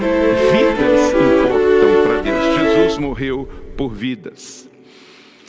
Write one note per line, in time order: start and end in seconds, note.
0.00 0.76 A3
0.00 0.37 E4
0.00 1.12 A4
0.00 0.75 C5
0.37 0.56 F#4
0.59 0.75 E4
0.75 1.11 B3
0.75 1.13 D4
0.75 1.50 B4
1.11 1.49 C#4
1.11 1.50 E4
1.11 1.49 G4
1.49 2.23 D4
1.49 2.24 F#4
1.49 2.23 A4
2.23 2.98 C#4
2.23 2.99 E4
2.23 2.62 B4
2.23 2.98 E5
2.62 3.00 A4